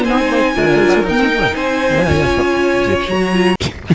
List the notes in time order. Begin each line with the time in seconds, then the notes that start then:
0.00 C4 D#4 C5 G#5
0.55 D4 F4 A#4
1.03 D#4 G5
1.55 C4 C5 G#5
2.05 C#4 F4 C#5
3.07 F#3 F#4 A#5
3.32 F4